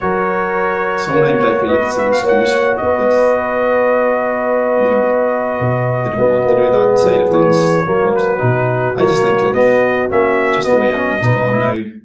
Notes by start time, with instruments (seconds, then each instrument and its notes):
0.00 tuba F#3, trombone F#4, horn A#4, trumpet C#5
1.11 tuba A#3, horn C#5
1.67 tuba B3, horn B4, trumpet D#5
1.97 trumpet E5
2.11 trumpet F5
2.22 tuba A#3, horn C#5, trumpet F#5
2.77 tuba B3, trumpet D#5
2.84 horn B4
5.60 tuba B2
6.16 tuba B3, trombone B3, horn F#4
6.45 tuba A#3
6.71 tuba G#3, horn G#4
7.02 tuba F#3
7.30 tuba E3, trumpet C#5
7.85 tuba F#3, trombone A#3, horn F#4
8.14 trumpet B4
8.38 tuba B2, trombone D#4
8.96 tuba F#3, trombone A#3, trumpet C#5
9.53 tuba B3, trombone B3, trumpet D#5
10.09 tuba A#3, trombone C#4, trumpet E5
10.63 trombone B3, tuba B3, trumpet D#5
10.95 trombone C#4
11.20 tuba B2, trombone D#4, horn B4
11.50 trombone E4